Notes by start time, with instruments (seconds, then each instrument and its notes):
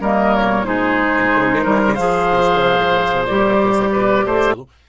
0.00 bassoon G3, clarinet A#3, oboe A#4, flute D#5
0.35 flute C#5
0.63 bassoon G#3, clarinet D#4, oboe G#4, flute C5
1.62 bassoon G3, oboe A#4
1.93 bassoon F3, clarinet G#4, oboe C5, flute F5
3.25 bassoon G3, clarinet G4, flute D5
3.92 oboe B4
4.25 bassoon A3, oboe C5